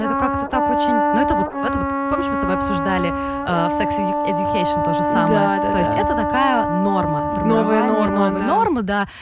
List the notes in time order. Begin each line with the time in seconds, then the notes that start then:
0.00 C#4
0.50 D4
1.50 C#4
3.52 D4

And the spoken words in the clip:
Это как-то так очень... Ну, это вот, это вот, помнишь, мы с тобой обсуждали э, в Sex Edu- Education то же самое? Да, да, то есть да. это такая норма. Новая норма, новой да. нормы, да.